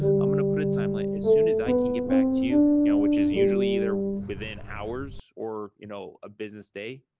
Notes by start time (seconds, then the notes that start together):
0.00 G3
1.23 A3
1.66 B3
2.08 C4
2.49 D4
3.34 G3